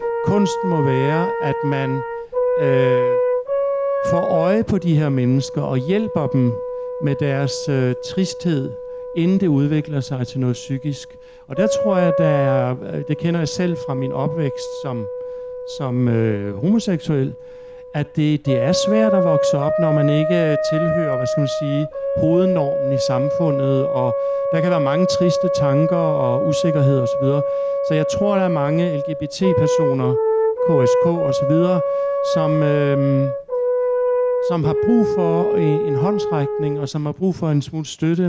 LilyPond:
\new Staff \with { instrumentName = "horn" } { \time 4/4 \tempo 4 = 52 ais'2 b'4 cis''4 | b'1~ | b'2 cis''4 b'4~ | b'1 |
cis''4 dis''2 cis''4~ | cis''1~ | cis''4. b'8 a'8 b'8 cis''4~ | cis''4 b'4 gis'2 | }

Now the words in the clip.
Kunsten må være, at man øh, får øje på de her mennesker og hjælper dem med deres øh, tristhed, inden det udvikler sig til noget psykisk. Og der tror jeg, der er, øh, det kender jeg selv fra min opvækst som, som øh, homoseksuel, at det, det er svært at vokse op, når man ikke tilhører, hvad skal man sige, hovednormen i samfundet, og der kan være mange triste tanker og usikkerhed osv. Så, så jeg tror, der er mange LGBT-personer, KSK osv., som, øh, som har brug for en, en håndsrækning, og som har brug for en smule støtte,